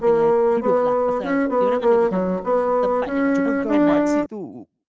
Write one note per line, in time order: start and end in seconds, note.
0.00 0.60 A#3
0.60 1.22 B3
1.23 1.49 C#4
1.49 1.79 B3
1.81 2.10 A#3
2.10 2.40 F#3
2.44 3.05 B3
3.05 3.66 C#4
3.67 4.26 D4